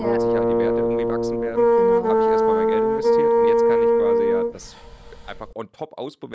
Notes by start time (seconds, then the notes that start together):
0.00 A#2
1.54 A#3
2.02 A3
3.02 A#3